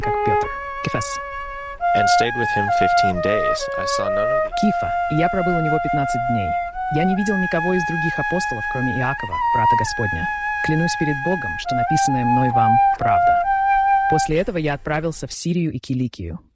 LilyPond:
\new Staff \with { instrumentName = "flute" } { \time 4/4 \tempo 4 = 134 gis'4 cis''2. | f''4 gis''4 f''4 dis''4 | cis''4 dis''4 f''2~ | f''2. fis''4 |
gis''1~ | gis''8 ais''16 b''16 ais''4 gis''2~ | gis''2 f''8 g''8 gis''4 | g''4 f''4 g''2 | }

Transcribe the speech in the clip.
как Петр. Кефес. And stayed with him 15 days. I saw none of the Кифа, и я пробыл у него 15 дней. Я не видел никого из других апостолов, кроме Иакова, брата Господня. Клянусь перед Богом, что написанное мной вам правда. После этого я отправился в Сирию и Киликию.